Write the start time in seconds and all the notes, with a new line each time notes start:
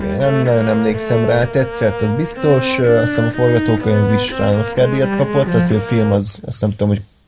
0.00 G3
0.22 A3
0.48 A#3
0.93 A3
1.43 A#3
2.36 C4
2.86 D4
3.33 D#4
3.80 B3
4.31 C4
4.53 A#3
4.78 G#3
5.02 G3
5.23 G#3
5.46 F3
5.71 A#3